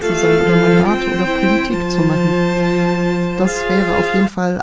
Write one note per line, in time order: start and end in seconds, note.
0.00 0.43 A3
0.00 1.26 F4
0.00 0.86 A4
0.00 0.85 F5
0.43 0.85 F3
0.85 1.71 C4
0.85 4.28 C5
0.85 1.71 G5
1.26 1.69 E4
1.72 3.43 F3
1.72 3.40 F4
1.72 3.44 A5
3.40 4.28 F4
3.40 4.26 G#4
3.40 4.28 F5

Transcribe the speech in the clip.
zu sein oder Mandate oder Politik zu machen das wäre auf jeden Fall